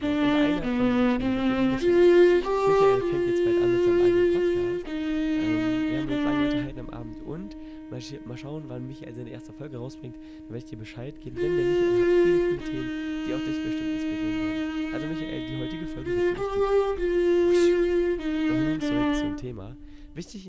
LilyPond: \new Staff \with { instrumentName = "viola" } { \time 4/4 \tempo 4 = 99 d'4 b4 c'4 f'4 | g'4 f'2. | dis'2 d'4 dis'4~ | dis'1~ |
dis'2~ dis'8. f'4~ f'16~ | f'8. dis'2.~ dis'16~ | dis'2~ dis'8 f'8 g'4 | f'2 dis'4 d'4 | }